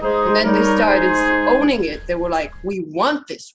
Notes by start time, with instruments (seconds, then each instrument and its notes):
0.00 bassoon G#3, oboe D#4, clarinet G#4, flute C5
0.42 bassoon G3, clarinet D#4, oboe A#4, flute C#5
0.85 bassoon G#3, oboe G#4, flute C5